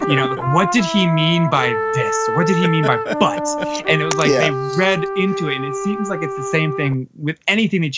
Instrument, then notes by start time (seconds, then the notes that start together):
trombone
0.00 G4
0.41 F4
0.77 E4
1.58 A4
3.08 D4
3.84 G4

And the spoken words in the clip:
You know, like, what did he mean by this, or what did he mean by but? And it was like Yeah. they read into it, and it seems like it's the same thing with anything that